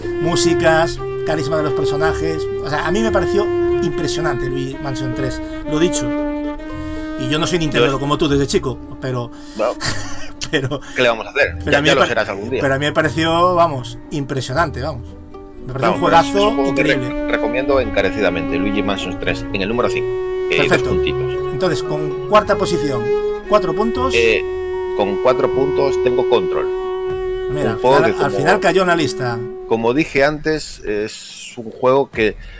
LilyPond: \new Staff \with { instrumentName = "viola" } { \time 4/4 \tempo 4 = 64 f'4 g'2 f'4~ | f'4 dis'4 d'4 dis'4~ | dis'4 d'2.~ | d'1~ |
d'4 cis'4 d'4 cis'4~ | cis'4 fis'2. | gis'4 fis'2.~ | fis'1 | }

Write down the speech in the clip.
músicas, carisma de los personajes. O sea, a mí me pareció impresionante Luigi Mansion 3, lo dicho. Y yo no soy Nintendo como tú desde chico, pero, bueno, pero, ¿Qué le vamos a hacer? pero Ya, a mí ya lo serás algún día. pero a mí me pareció, vamos, impresionante, vamos. Me pareció Vamos, un es- juegazo que increíble. re- recomiendo encarecidamente Luigi Mansion 3 en el número 5. Eh, dos Perfecto. puntitos. Entonces, con cuarta posición, cuatro puntos. Eh, con cuatro puntos tengo control. Pues mira, al final, que como- al final cayó en la lista. Como dije antes, es un juego que